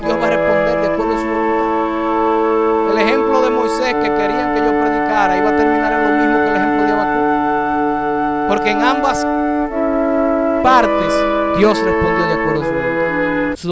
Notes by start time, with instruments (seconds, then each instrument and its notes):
0.00 bassoon E3, clarinet E4, oboe G#4, flute D5
0.97 bassoon A3, oboe A4, flute C#5
3.87 bassoon D3, clarinet D4, flute F#5
8.73 bassoon D4
9.69 bassoon C#4, clarinet E4, flute E5
10.64 bassoon G#3, oboe B4, flute D5
11.61 bassoon A3, oboe A4, flute C#5
12.58 bassoon E3, oboe G#4, flute B4
13.07 clarinet D4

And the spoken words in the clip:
Dios va a responder de acuerdo a su voluntad. El ejemplo de Moisés que querían que yo predicara iba a terminar en lo mismo que el ejemplo de Abacú. Porque en ambas partes Dios respondió de acuerdo a su voluntad. Su